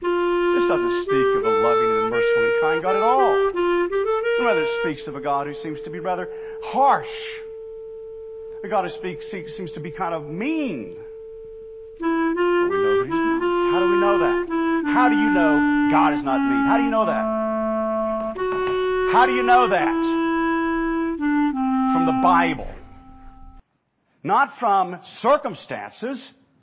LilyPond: \new Staff \with { instrumentName = "clarinet" } { \time 4/4 \tempo 4 = 85 f'4. g'8 a'4 ais'4 | a'8 g'8 f'8 g'16 a'16 ais'4 a'4~ | a'1~ | a'1~ |
a'4 e'8 f'8 g'8 e'8 f'4~ | f'8 e'8 d'2 cis'4 | a2 fis'2 | e'2 d'8 c'4. | }